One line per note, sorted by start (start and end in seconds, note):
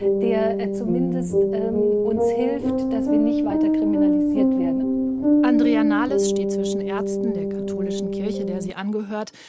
0.00 0.86 G3
0.86 1.30 F3
1.31 1.72 G3
1.72 2.15 G#3
2.16 2.60 A#3
2.63 3.06 C4
3.06 3.49 D4
3.50 3.92 D#4
3.92 4.34 D4
4.34 5.21 C4
5.22 6.09 D4
6.09 8.70 G3